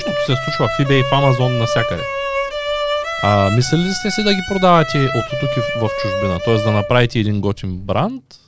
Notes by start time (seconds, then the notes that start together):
0.00 D5
0.29 E5
0.84 C#5
1.40 D5
1.96 C#5
2.51 D5
3.03 E5
3.61 F#5
4.73 E5
5.29 D5
5.84 C#5
6.38 D5